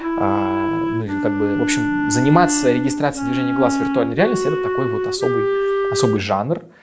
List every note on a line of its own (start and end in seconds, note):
0.00 1.03 E4
1.04 3.11 D4
3.12 4.15 C#4
4.15 5.17 F#4
5.17 6.20 G4